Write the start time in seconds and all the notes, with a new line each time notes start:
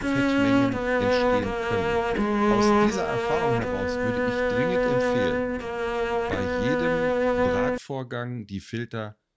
0.02 C#4
0.72 B3
1.43 A#3
2.17 G#3
2.89 A#3
3.62 B3
5.60 A#3
6.34 B3